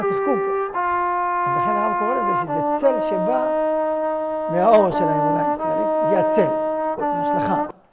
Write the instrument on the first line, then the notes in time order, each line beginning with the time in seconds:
trombone
0.00 G4
0.74 F4
2.46 D4
2.81 D#4
4.92 D4
5.58 D#4
6.99 D4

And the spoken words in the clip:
התחכום פה. אז לכן הרב קורא לזה שזה צל שבא מהאור של האמונה הישראלית, הגיע צל, מהשלכה.